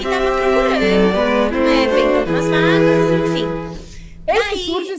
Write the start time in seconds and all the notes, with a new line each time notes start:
0.00 C4 G4 E5
0.75 F#3 A4 D5
1.14 G#3 B3 B4
1.50 A3 C4 E4 C5
1.90 D4 F#4
2.25 E3 E4 G#4 B4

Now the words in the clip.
e tava procurando, é, vendo algumas vagas, enfim. Esse Aí, surge